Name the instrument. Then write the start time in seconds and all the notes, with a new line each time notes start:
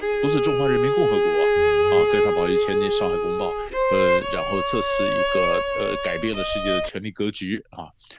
violin
0.00 G#4
3.72 C5
4.21 C#5
6.34 D#5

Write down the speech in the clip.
不是中华人民共和国啊，啊，跟他保持签订《上海公报》，呃，然后这是一个呃改变了世界的权力格局啊。